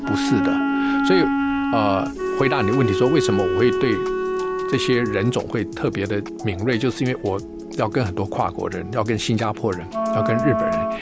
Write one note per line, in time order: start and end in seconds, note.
0.00 2.14 C#4
2.15 5.36 F#4
5.36 9.91 E4
9.91 10.98 A3